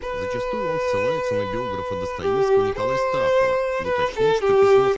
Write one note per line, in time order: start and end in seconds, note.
0.02 2.20 B4
2.20 2.75 G4
2.75 3.84 C5
3.84 4.11 B4
4.16 4.41 A4
4.41 4.96 G4